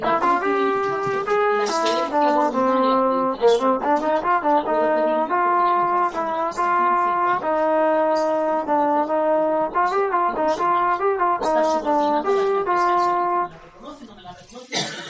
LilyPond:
\new Staff \with { instrumentName = "trombone" } { \time 4/4 \tempo 4 = 142 e'8 f'8 g'2 gis'4 | e'4 d'4 c'2 | ais8 c'8 d'8 dis'8 f'8 d'8 dis'4~ | dis'8 f'2 e'4 f'8~ |
f'4. dis'2~ dis'8~ | dis'8 d'4 dis'4. f'8 g'8 | f'8 dis'8 f'4 g'8 f'8 dis'4 | d'4 g'4 f'2 | }